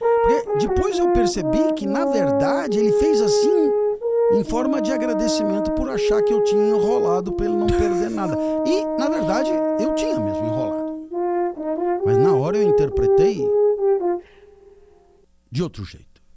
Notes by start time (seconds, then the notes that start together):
0.01 A#4
0.46 G#4
0.67 F#4
0.89 F4
1.34 D#4
1.78 C#4
2.64 G#4
4.00 A#4
4.44 D#4
5.89 G#4
7.25 F4
8.11 D#4
11.11 F4
11.56 D#4
11.77 F4
11.99 G4
12.44 G#4
12.90 G4
13.35 G#4
13.77 G4
13.99 F4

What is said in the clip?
Porque depois eu percebi que, na verdade, ele fez assim em forma de agradecimento por achar que eu tinha enrolado para ele não perder nada. E, na verdade, eu tinha mesmo enrolado. Mas na hora eu interpretei de outro jeito.